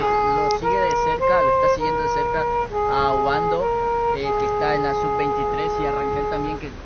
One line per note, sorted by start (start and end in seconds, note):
0.00 0.59 G#4
0.61 1.18 A#4
1.18 1.78 C5
1.78 2.68 A#4
2.70 3.58 G#4
3.58 4.18 A#4
4.19 6.59 G#4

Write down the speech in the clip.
lo sigue de cerca, lo está siguiendo de cerca a Obando, eh, que está en la sub-23, y a Rangel también, que